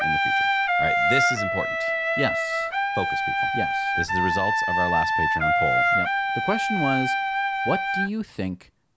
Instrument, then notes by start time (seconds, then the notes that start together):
trumpet
0.00 G5
0.68 F5
1.36 E5
2.71 G5
4.08 A5
5.40 F5
6.05 G5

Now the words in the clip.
in the future. All right, this is important. Yes. Focus, people. Yes. This is the results of our last Patreon poll. Yep. The question was, what do you think